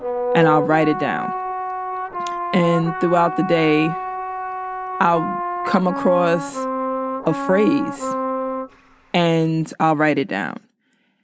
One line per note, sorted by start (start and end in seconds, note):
0.00 0.70 B3
0.70 2.11 F#4
2.12 2.83 F4
2.85 5.12 F#4
5.12 5.83 F4
5.84 6.52 C#4
6.52 7.23 C4
7.27 7.97 C#4
7.98 8.68 C4